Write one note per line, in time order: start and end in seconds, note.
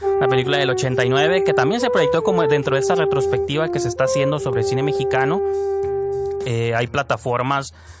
0.01 0.43 G4
0.43 0.87 F#4
0.88 1.76 G4
1.76 2.18 B4
2.18 2.62 A4
2.62 3.49 G4
3.53 3.96 F4
3.96 4.36 C5
4.36 6.54 G4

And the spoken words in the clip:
una película del 89 que también se proyectó como dentro de esta retrospectiva que se está haciendo sobre cine mexicano. Eh, hay plataformas